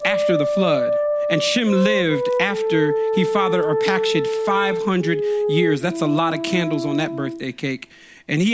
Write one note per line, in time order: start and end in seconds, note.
0.00 1.64 D5
1.65 2.06 C5
2.07 2.47 B4
2.47 4.94 A4
4.97 5.79 G#4
5.80 7.44 E4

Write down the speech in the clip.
after the flood. And Shem lived after he fathered Arpachshad 500 years. That's a lot of candles on that birthday cake. And he